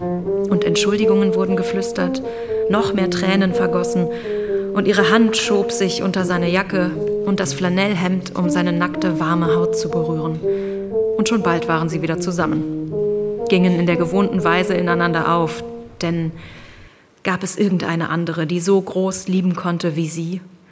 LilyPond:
\new Staff \with { instrumentName = "tuba" } { \time 4/4 \tempo 4 = 121 f8 g8 gis4 a4 ais4 | c'8 ais8 a8 g8 f4 ais4~ | ais8 gis8 g4 a4 ais4~ | ais8 f16 ais16 fis8 dis8 gis4 cis4~ |
cis4 d'4 dis'4 a4 | ais4 g4 a4 ais4 | fis8 f8 dis4 gis4 ais4 | b8 ais8 gis4 ais2 | }